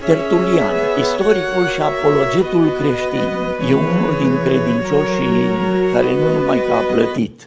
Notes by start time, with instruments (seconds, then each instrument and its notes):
0.00 cello C#4, viola G#4, violin C#5 E5
0.62 cello B3
1.20 cello A#3, viola F#4, violin F#5
1.80 violin E5
2.40 cello B3, violin B4 D#5
3.58 cello E3, viola G#4, violin C#5
4.79 cello F#3, viola F#4, violin A#4
5.98 cello B3, violin B4 D#5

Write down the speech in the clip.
Tertulian, istoricul și apologetul creștin, e unul din credincioșii care nu numai că a plătit